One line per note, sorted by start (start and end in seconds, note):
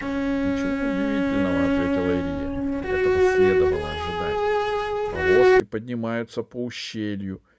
0.01 2.82 C#4
2.83 3.73 F#4
3.73 5.13 G#4
5.14 5.60 F#4